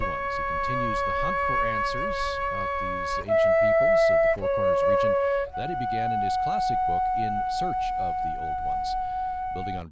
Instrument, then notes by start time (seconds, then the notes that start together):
flute
0.00 C#5
3.27 E5
4.39 C#5
5.45 F#5